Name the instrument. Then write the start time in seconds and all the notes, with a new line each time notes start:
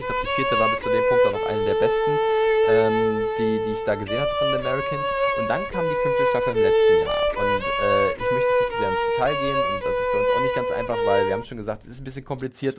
violin
0.00 B4
0.25 C#5
0.82 B4
1.33 A4
4.07 D5
4.61 C#5
5.72 B4
6.53 A4
7.05 D5
7.34 B4
7.60 C#5
8.19 B4
8.70 A#4
9.26 C#5
9.81 B4
10.89 A#4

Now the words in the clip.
Ich glaube, die vierte war bis zu dem Punkt auch noch eine der besten, ähm, die, die ich da gesehen hatte von The Americans. Und dann kam die fünfte Staffel im letzten Jahr. Und äh, ich möchte jetzt nicht zu sehr ins Detail gehen und das ist bei uns auch nicht ganz einfach, weil wir haben schon gesagt, es ist ein bisschen kompliziert